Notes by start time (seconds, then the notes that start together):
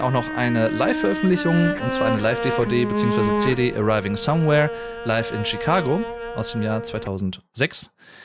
0.00 D#4
1.33 D4
1.78 C4
2.18 A#3
2.64 G#3
3.53 A#3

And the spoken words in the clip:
auch noch eine Live-Veröffentlichung, und zwar eine Live-DVD bzw. CD Arriving Somewhere, live in Chicago aus dem Jahr 2006.